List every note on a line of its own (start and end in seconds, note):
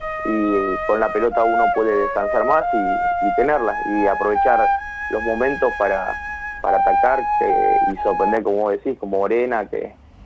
0.00 1.28 D#5
1.30 1.74 F5
1.74 2.17 C#5
2.17 2.60 D#5
2.60 3.47 F5
3.49 4.34 G#5
4.34 4.77 G5
4.77 6.62 G#5
6.64 7.07 G5
7.07 7.48 G#5
7.48 7.92 G5
7.96 8.37 G#5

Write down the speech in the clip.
y con la pelota uno puede descansar más y, y tenerla y aprovechar los momentos para, para atacar que- y sorprender, como decís, como Morena, que